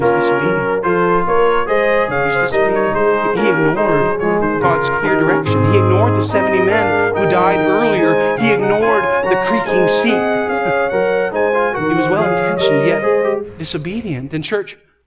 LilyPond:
<<
  \new Staff \with { instrumentName = "trumpet" } { \time 4/4 \tempo 4 = 143 ais'2 c''4 cis''4 | dis''4 f''4 dis''8 cis''8 c''4 | ais'4 c''4 cis''8 c''8 ais'4~ | ais'4 gis'2 dis''4 |
f''4 g''2 gis''4 | f''8 fis''8 gis''4 ais''4 gis''4 | fis''4 f''4 fis''4 gis''4 | fis''4 f''4 dis''2 | }
  \new Staff \with { instrumentName = "horn" } { \time 4/4 f'4 ais'4 a'4 ais'4 | c''4 cis''8 c''8 ais'4 gis'4 | f'8 g'8 gis'2. | g'4 dis'2 g'4 |
ais'2. c''4 | gis'4 cis''2 c''4 | dis''4 cis''2 c''4 | ais'8 c''8 cis''2 c''4 | }
  \new Staff \with { instrumentName = "trombone" } { \time 4/4 cis'2 f'2 | gis'2 dis'2 | cis'4 dis'4 gis4 f'4 | dis'8 cis'8 c'2 dis'4 |
d'4 dis'2. | cis'8 dis'8 f'4 fis'8 f'8 dis'4 | gis'2 ais'4 dis'8 f'8 | fis'4 gis'4 ais'4 gis'8 g'8 | }
  \new Staff \with { instrumentName = "tuba" } { \time 4/4 ais4 fis4 f4 ais4 | gis4 cis4 g4 gis4 | ais4 gis8 fis8 f8 dis8 cis4 | dis4 gis,2 c'4 |
ais8 gis8 g8 f8 dis4 gis4 | cis4 cis'4 fis4 gis4 | c'4 cis'4 fis4 gis4 | dis4 f4 g4 gis4 | }
>>